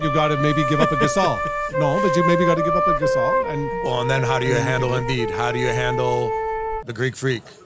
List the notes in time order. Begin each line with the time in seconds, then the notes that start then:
0.00 D5
1.72 C5
2.56 D5
3.00 C5
3.43 A#4
5.17 A4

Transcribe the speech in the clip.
You, got to maybe give up a Gasol. no, but you maybe got to give up a Gasol and Well, and then how do you And then you handle can Embiid? How do you handle the Greek Freak?